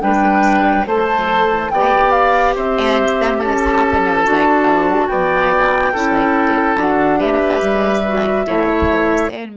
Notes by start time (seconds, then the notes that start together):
0.00 G3 D4 B4 G5
0.85 A3 A4 C5 A5
1.70 B3 G4 D5 G5
2.11 F5
2.55 C4 C5 E5
3.37 C#4 A4 A5
4.23 D4 F#4
5.07 B3 D5 G5
5.92 C#4 E4 A4
6.76 D4 F#4 F#5
7.18 G4 B4 E5
7.61 G3
8.07 F#4
8.46 A3 E4 C#5